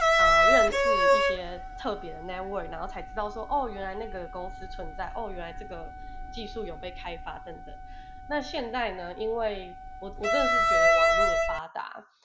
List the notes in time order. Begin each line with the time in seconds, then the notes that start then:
0.00 E5
0.72 C#5
1.36 F#5
10.23 E5